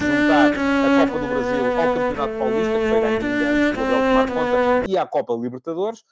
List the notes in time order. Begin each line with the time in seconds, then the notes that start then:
0.00 D4
0.55 C#4
1.08 B3
2.15 A3
3.21 D4
3.75 C4
4.28 B3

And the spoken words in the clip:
juntar a Copa do Brasil ao Campeonato Paulista, que foi ganho ainda antes do Abel tomar conta, e à Copa Libertadores.